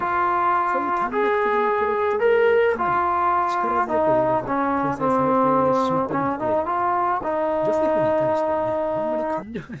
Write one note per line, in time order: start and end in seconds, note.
0.00 1.11 F4
1.11 2.19 G#4
2.19 2.75 A#4
2.78 3.88 F4
3.88 4.43 D#4
4.46 4.98 C#4
4.98 6.09 C4
6.11 6.39 C#4
6.39 6.65 D#4
6.65 7.21 F4
7.23 9.43 D#4